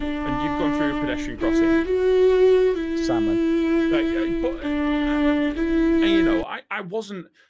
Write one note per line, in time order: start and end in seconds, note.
0.00 1.35 D4
1.41 1.85 E4
1.85 2.75 F#4
2.75 4.59 E4
4.62 5.55 D4
5.56 6.43 E4